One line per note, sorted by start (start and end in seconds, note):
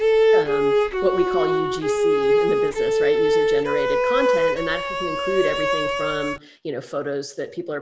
0.00 0.45 A4
0.45 0.91 G#4
0.92 1.81 F#4
1.81 2.72 G#4
2.75 3.64 A4
3.64 4.55 B4
4.56 6.38 C#5